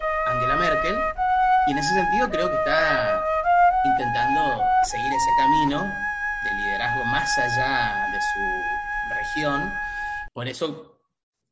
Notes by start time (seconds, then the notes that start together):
0.00 D#5
1.15 F#5
1.70 G#5
2.29 D#5
3.43 F5
3.70 F#5
3.99 G#5
4.57 F#5
4.90 G#5
5.12 A#5
5.71 G#5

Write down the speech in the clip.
Angela Merkel, y en ese sentido creo que está intentando seguir ese camino de liderazgo más allá de su región. Por eso